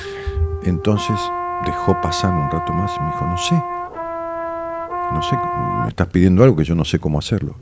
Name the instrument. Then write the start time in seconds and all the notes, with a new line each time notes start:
trombone
0.00 G4
0.95 F4
3.94 E4
4.90 F4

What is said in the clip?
Entonces dejó pasar un rato más y me dijo, no sé, no sé, me estás pidiendo algo que yo no sé cómo hacerlo.